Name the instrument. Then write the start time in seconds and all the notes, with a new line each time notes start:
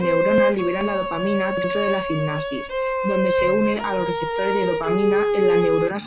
violin
0.00 C5
0.57 C#5
2.69 C5
3.78 A#4
4.83 G#4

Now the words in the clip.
neuronas liberan la dopamina dentro de la sinapsis, donde se une a los receptores de dopamina en las neuronas